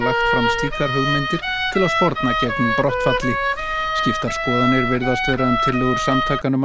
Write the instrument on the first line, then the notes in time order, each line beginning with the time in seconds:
oboe
0.00 A#4
0.71 D#5
1.41 F#5
1.74 E5
2.15 D#5
2.48 C#5
2.87 B4
3.20 C#5
3.56 D#5
4.26 E5
5.01 F#5
5.37 E5
5.72 D#5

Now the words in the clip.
lagt fram slíkar hugmyndir til að spórna gegn brottfalli. Skiptarskoðanir virðast vera um tilugur samtakanum